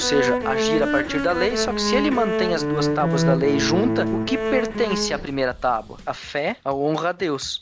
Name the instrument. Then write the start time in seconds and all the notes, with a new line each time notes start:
cello
0.00 B3
0.41 A3
0.83 D4
1.07 C#4
1.31 B3
1.50 A3
1.68 G#3
2.14 A3
2.55 D3
3.01 E3
3.41 A2
4.27 A3
4.73 G#3